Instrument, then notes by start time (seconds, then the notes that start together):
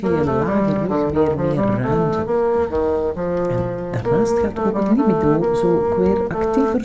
bassoon
0.03 A#3
0.26 A3
0.46 G3
0.88 D3
1.13 D#3
1.36 F3
1.56 G3
1.83 A3
2.26 A#3
2.69 D#3
3.15 F3
4.03 A#3
4.55 A3
4.72 G3
4.96 A3
5.40 A#3
6.32 A3